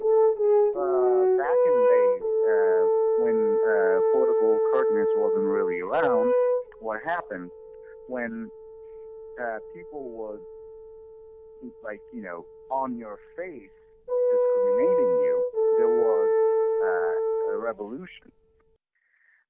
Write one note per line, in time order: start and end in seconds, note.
0.00 0.36 A4
0.36 0.73 G#4
0.75 1.44 F#4
1.44 2.18 B4
2.20 5.91 A4
5.93 6.64 B4
6.64 14.05 A4
14.07 15.53 B4
15.53 17.75 A4